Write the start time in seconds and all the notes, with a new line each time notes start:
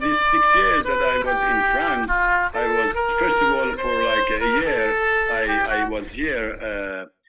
0.00 D5
0.84 B4
1.25 G4
2.07 F4
2.53 A4
2.94 A#4
3.77 C5
4.40 A#4
4.65 A4
5.47 G4
5.68 F#4